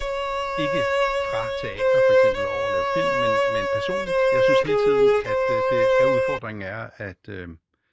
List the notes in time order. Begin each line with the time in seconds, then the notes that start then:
0.00 C#5
1.77 C5
2.34 C#5
4.06 C5
4.66 G#4
5.25 C5